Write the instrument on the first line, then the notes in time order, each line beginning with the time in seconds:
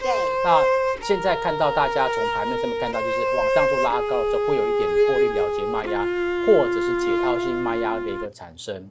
violin
0.00 C5
1.01 A#4
2.93 C5
3.90 G#4
5.85 F4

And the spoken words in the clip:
对，那现在看到大家从盘面上面看到，就是往上做拉高的时候，会有一点获利了结卖压，或者是解套性卖压的一个产生。